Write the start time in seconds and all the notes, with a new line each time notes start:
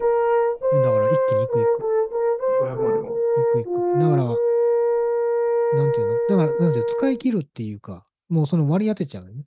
0.00 A#4
0.61 C5
1.49 A#4
1.80 A4
2.11 A#4
2.39 C5
2.74 A4
3.06 A#4
3.65 F4
4.25 A#4